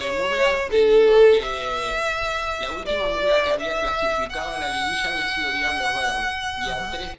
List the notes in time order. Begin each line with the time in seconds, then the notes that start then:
0.00 C#5
0.71 A4
1.42 E5
2.85 D5
3.59 E5
4.29 F#5